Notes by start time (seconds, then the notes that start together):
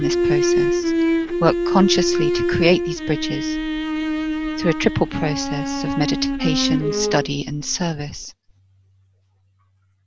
0.00 F4
0.83 E4
1.30 F4
2.96 D#4
5.11 C#4
6.38 C4
6.80 G#3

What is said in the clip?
this process work consciously to create these bridges through a triple process of meditation, study, and service.